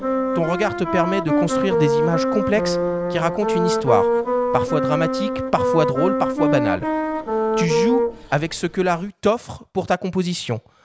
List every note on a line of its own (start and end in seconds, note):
0.00 0.41 C4
0.41 0.83 F4
0.83 1.26 E4
1.26 1.47 D4
1.47 1.68 C4
1.68 2.10 A#3
2.10 2.53 C4
2.55 3.40 F3
3.40 3.83 A3
3.84 4.24 A#3
4.24 4.66 B3
4.66 5.51 C4
5.54 5.93 B3
5.93 6.35 C4
6.35 6.78 D4
6.81 7.24 D#4
7.26 7.67 A3
7.67 8.09 A#3